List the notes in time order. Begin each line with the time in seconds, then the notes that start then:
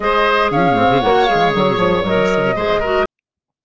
0.00 G#3 G#4 C5 D#5
0.51 C#4 C#5 F5
0.76 C4
1.01 A#3 F#4 F#5
1.25 G#3 G#4 F5
1.54 F#3 C#5
1.77 F3
2.04 F#3 A#4 D#5
2.55 G#3 G#4 C5
2.80 F#4 A#4